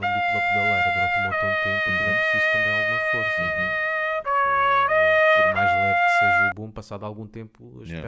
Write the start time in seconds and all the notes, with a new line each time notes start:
0.02 F5
1.30 D#5
4.24 C#5
4.88 D#5
5.55 F5